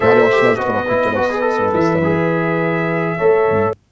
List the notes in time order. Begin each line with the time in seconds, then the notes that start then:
0.00 A3 A4 C5 E5
0.31 G4
0.56 B3 F#4 B4 D#5
0.88 E4
1.15 F#4
1.30 G#4
1.41 A4
1.73 E3 E5
2.03 G#4
3.17 A3 A4 C#5